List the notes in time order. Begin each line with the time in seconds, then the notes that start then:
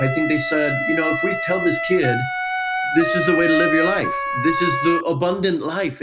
0.00 E5
2.02 F#5
3.00 D#5
4.02 C#5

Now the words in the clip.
I think they said, you know, if we tell this kid this is the way to live your life. This is the abundant life.